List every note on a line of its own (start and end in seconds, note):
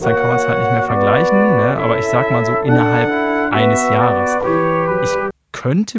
0.00 0.88 A#3
0.00 1.77 F#4
0.00 0.88 C#5
0.00 0.88 F#5
0.88 1.77 B3
0.88 1.74 B4
0.88 1.76 D5
1.74 2.65 C#4
1.74 2.64 E4
1.74 3.51 A4
1.74 2.65 E5
2.64 3.08 D4
2.64 3.54 D4
2.64 3.53 F#5
3.09 3.52 E4
3.52 4.42 B3
3.52 4.41 F#4
3.52 5.30 B4
3.52 3.97 E5
3.99 4.43 D5
4.43 4.88 E3
4.43 5.31 G4
4.43 4.86 C#5
4.86 5.09 F#3
4.86 5.30 B4
5.09 5.31 G3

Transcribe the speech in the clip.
dann kann man es halt nicht mehr vergleichen, ne? aber ich sag mal so innerhalb eines Jahres. Könnte